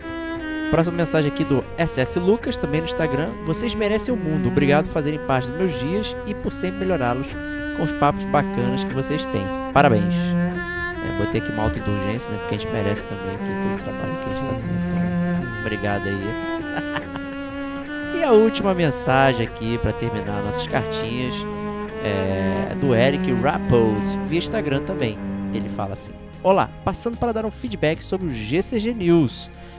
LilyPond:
\new Staff \with { instrumentName = "cello" } { \time 4/4 \tempo 4 = 74 e'8 dis'8 cis'4 ais4 b4 | gis4 fis4 b2 | cis'4 d'4 g4 c'4 | f4 f'8 e'8 d'8 c'8 ais8 a8 |
ais8 g8 c'4 f4 f'4 | e'8 d'8 cis'4 d'8 cis'8 b4 | ais4 b8 a8 gis4 a8 g8 | fis4 g4 d4 g,4 | }